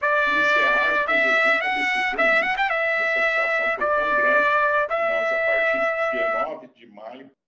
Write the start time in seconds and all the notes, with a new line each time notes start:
0.01 D5
1.07 E5
1.61 F#5
2.17 E5
2.42 F#5
2.57 G5
2.69 E5
3.80 D5
4.89 E5